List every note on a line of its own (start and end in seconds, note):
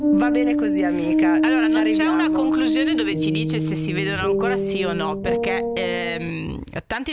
0.00 1.02 D4
1.02 3.11 D#4
3.11 4.16 D#3
4.22 5.23 G3
5.23 6.29 A#3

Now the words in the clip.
Va bene così, amica. Allora, Ci non c'è arriviamo. una conclusione dove ci dice se si vedono ancora sì o no, perché ehm, tanti